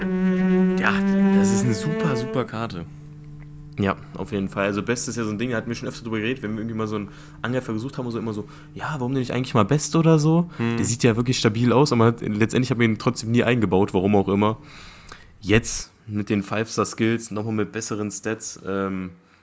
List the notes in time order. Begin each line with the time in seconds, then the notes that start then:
0.00 F#3
0.82 G3
1.63 A3
2.44 D3